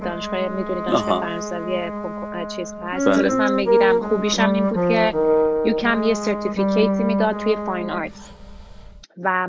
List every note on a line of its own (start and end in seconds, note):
0.00 2.91 G#3
2.91 3.26 C#4
3.26 3.63 C4
3.65 4.00 A#3
4.00 4.36 G#3
4.36 4.72 G3
4.74 5.10 F3
5.11 5.83 D#3
5.83 6.55 G#3
6.55 7.28 G3
7.28 8.02 G#3